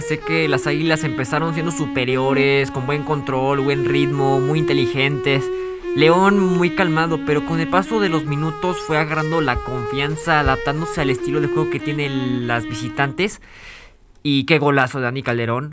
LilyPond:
\new Staff \with { instrumentName = "viola" } { \time 4/4 \tempo 4 = 145 ais'8 gis'8 fis'8 f'8 dis'4 cis'4~ | cis'4 c'4 cis'2~ | cis'8 dis'8 f'4 fis'4 f'4 | fis'2 f'4 fis'4 |
dis'4 cis'2 dis'4 | gis'2 ais'4 gis'4~ | gis'8 ais'16 b'16 ais'4 gis'8 fis'8 f'4~ | f'8 dis'8 cis'4 dis'2 | }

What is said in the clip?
Sé que las Águilas empezaron siendo superiores, con buen control, buen ritmo, muy inteligentes. León muy calmado, pero con el paso de los minutos fue agarrando la confianza, adaptándose al estilo de juego que tienen las visitantes. Y qué golazo de Dani Calderón.